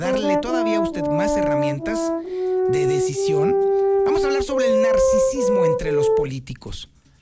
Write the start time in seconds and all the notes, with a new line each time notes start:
0.02 C4
0.21 D4
0.47 E4
0.92 D4
1.78 E4
2.24 F#4
3.13 G4
4.48 C5
5.34 B4
5.82 A4